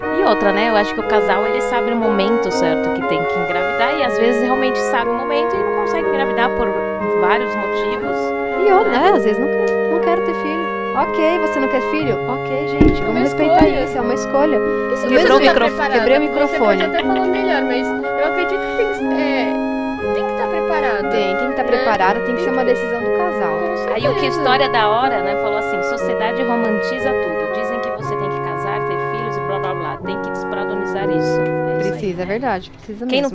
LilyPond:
<<
  \new Staff \with { instrumentName = "trumpet" } { \time 4/4 \tempo 4 = 60 dis''4 f''4 fis''4 f''4 | dis''4 cis''2 c''4 | f''4 dis''4 cis''4 c''4 | f''2 dis''2 |
f''4 fis''4 f''8 fis''8 gis''4~ | gis''4 f''8 dis''2~ dis''8 | cis''4 f''4 dis''2 | cis''2 ais'4 b'4 | }
  \new Staff \with { instrumentName = "horn" } { \time 4/4 ais'4 b'4 ais'4 gis'8 cis''8~ | cis''8 c''8 ais'2 gis'4~ | gis'4 ais'2 gis'4~ | gis'1~ |
gis'1 | c''4 cis''2 c''4 | gis'4 cis''2 c''4 | gis'2 fis'2 | }
  \new Staff \with { instrumentName = "trombone" } { \time 4/4 fis'4 gis'4 cis'8 dis'8 f'16 fis'16 gis'8~ | gis'8 fis'8 f'4 dis'2 | cis'8 c'8 ais2 dis'4 | cis'2 c'2 |
cis'4 dis'4 cis'4 dis'4 | gis'2 ais'4 gis'8 fis'8 | f'4 gis'4 ais'4 gis'8 fis'8 | f'2 cis'4 b4 | }
  \new Staff \with { instrumentName = "tuba" } { \time 4/4 dis'4 gis4 ais8 c'8 cis'4 | gis4 ais8 gis8 g4 gis4 | cis'4 g2 gis4 | cis2 gis2 |
cis'4 c'4 cis'4 c'4 | gis4 cis'4 fis4 gis4 | cis4 cis'4 fis4 gis4 | cis2 fis4 dis4 | }
>>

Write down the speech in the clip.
E outra, né? Eu acho que o casal, ele sabe o momento certo que tem que engravidar. E às vezes realmente sabe o momento e não consegue engravidar por vários motivos. E eu, né, às vezes não quero, não quero ter filho. Ok, você não quer filho? Ok, gente, É vamos uma respeitar escolha. isso, é uma escolha. E se Do você mesmo não tá micro- preparada? quebrei o Você microfone. pode até falar melhor, mas eu acredito que tem, é, tem que estar preparada. Tem, tem que estar Né? preparada, tem que Tem ser uma que- decisão do casal. Com certeza. Aí o que história da hora, né? Falou assim: sociedade romantiza tudo. Dizem que você tem que casar, ter filhos e blá blá blá. Tem que despadronizar isso. É isso Precisa, aí, é né? verdade, precisa Quem não mesmo.